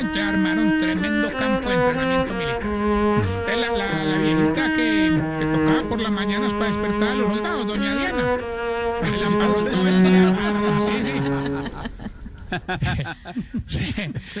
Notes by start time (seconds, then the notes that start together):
0.00 D#4
0.99 D4
1.32 C4
1.63 B3
1.94 C4
2.28 A#3
2.62 G#3
3.24 A#3
3.91 D#3
4.55 D#4
5.19 D#3
5.81 G#3
7.77 C#4
8.09 B3
8.39 A#3
9.04 G#3
9.73 F#3
10.35 G#3
11.00 C#3